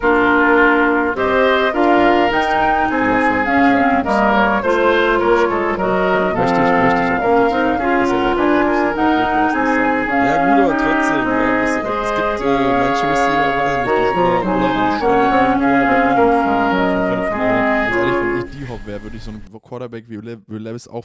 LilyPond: <<
  \new Staff \with { instrumentName = "flute" } { \time 4/4 \tempo 4 = 104 ais'2 dis''4 f''4 | g''4 gis''4 f''4 dis''8 cis''8 | c''4 cis''4 dis''4 f''4~ | f''2 fis''8 gis''4 fis''8~ |
fis''8 gis''4 f''4 dis''4.~ | dis''4. f''2~ f''8 | ais''4 gis''4 fis''4 f''4~ | f''4 dis''2 cis''4 | }
  \new Staff \with { instrumentName = "oboe" } { \time 4/4 f'2 c''4 ais'4~ | ais'4 gis'2 ais'4 | c''4 ais'8 a'8 ais'4 a'4~ | a'8 ais'4 gis'8 ais'8 b'8 ais'4~ |
ais'8 gis'2 g'4 gis'8~ | gis'8 c''4 cis''2~ cis''8~ | cis''4 c''4 cis''4 gis'4 | ais'2 gis'2 | }
  \new Staff \with { instrumentName = "clarinet" } { \time 4/4 d'2 g'4 f'4 | dis'2 cis'8 c'8 ais4 | f'2 fis'4 c'4~ | c'8 cis'8 dis'8 f'2 dis'8~ |
dis'4. cis'4 dis'4.~ | dis'8 gis'2.~ gis'8 | fis'8 f'8 dis'4 cis'2~ | cis'2 c'4 f'4 | }
  \new Staff \with { instrumentName = "bassoon" } { \time 4/4 ais2 c'4 d'4 | dis'4 c'4 cis'4 g4 | a4 ais8 gis8 fis4 f4~ | f8 ais8 c'8 cis'4 d'4 dis'8~ |
dis'8 c'4 cis'2 c'8~ | c'8 gis4 cis'4 cis4. | dis8 f8 fis8 gis8 ais8 c'8 cis'8 c'8 | ais8 gis8 fis4 gis4 cis4 | }
>>